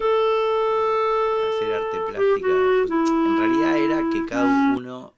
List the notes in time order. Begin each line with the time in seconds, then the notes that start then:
0.00 A4
2.16 G4
2.40 F#4
2.86 E4
4.30 C#4